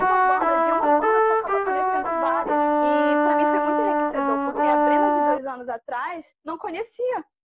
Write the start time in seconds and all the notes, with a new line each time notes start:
0.00 F#4
0.41 E4
0.83 D4
1.02 A4
1.48 G4
1.66 F#4
2.05 E4
2.48 D4
4.13 C#4
4.56 D4